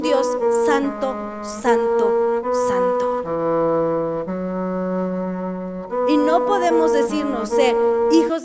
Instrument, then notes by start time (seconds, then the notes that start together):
bassoon
0.00 B3
0.39 A#3
0.81 G#3
1.64 A#3
2.42 B3
3.24 E3
4.26 F#3
5.89 B3
6.68 A#3
7.08 G#3
7.49 A#3